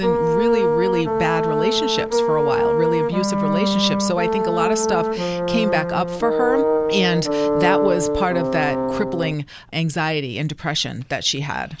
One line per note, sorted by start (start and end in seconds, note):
0.01 1.04 A#3
1.04 2.07 A3
2.09 3.11 A#3
3.11 4.14 G3
4.15 5.16 A3
5.16 6.19 F3
6.19 7.23 D#3
7.23 8.26 D3
8.28 9.31 C3